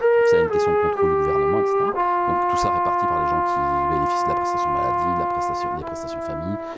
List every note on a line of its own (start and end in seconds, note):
0.00 0.48 A#4
0.49 0.95 G#4
0.95 1.92 G4
1.94 5.81 F4
5.81 6.77 E4